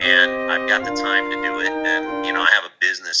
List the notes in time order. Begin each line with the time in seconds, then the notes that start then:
0.00 C4 G4 C5 D#5
0.79 D4 F4 A#4 F5
1.62 D#4 G5
2.05 D4 F4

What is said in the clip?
and I've got the time to do it, and you know I have a business